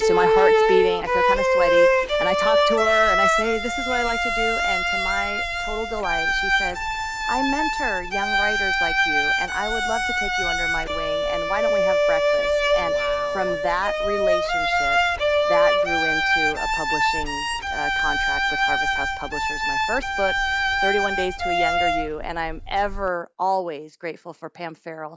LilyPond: \new Staff \with { instrumentName = "violin" } { \time 4/4 \tempo 4 = 87 a'4. b'8 c''4 d''4 | e''4 f''2.~ | f''8. g''4 a''2 g''16~ | g''4.~ g''16 fis''2 d''16~ |
d''1 | dis''4 f''4 d''4 g''4 | a''4 ais''8 g''2~ g''8 | a''4 g''2 f''4 | }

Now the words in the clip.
So my heart's beating. I feel kind of sweaty. And I talk to her and I say, This is what I like to do. And to my total delight, she says, I mentor young writers like you, and I would love to take you under my wing. And why don't we have breakfast? And from that relationship, that grew into a publishing uh, contract with Harvest House Publishers. My first book, 31 Days to a Younger You. And I'm ever, always grateful for Pam Farrell.